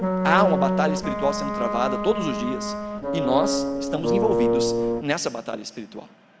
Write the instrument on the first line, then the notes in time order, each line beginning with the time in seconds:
bassoon
0.00 F#3
1.02 G#3
3.00 C#3
4.01 A#2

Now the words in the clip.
há uma batalha espiritual sendo travada todos os dias, e nós estamos envolvidos nessa batalha espiritual.